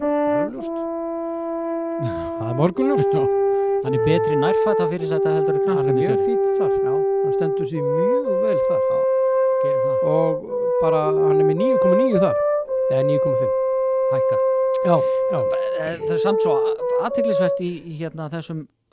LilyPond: \new Staff \with { instrumentName = "horn" } { \time 4/4 \tempo 4 = 109 d'4 e'2.~ | e'4 g'2 a'4~ | a'4 g'2.~ | g'2 b'4 c''4~ |
c''2. b'4 | g'4 c''4 d''4 c''4~ | c''1~ | c''4 a'4. b'8 cis''4 | }